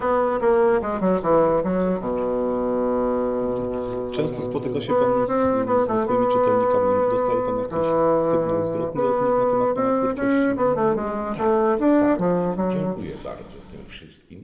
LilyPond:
\new Staff \with { instrumentName = "bassoon" } { \time 4/4 \tempo 4 = 148 b4 ais4 gis8 fis8 e4 | fis4 b,2.~ | b,1 | b4 c'4 b8 a8 b4~ |
b2. e4~ | e2 b2 | c'4 cis'4 b8 a8 gis4 | a4 d'4 f4 fis4 | }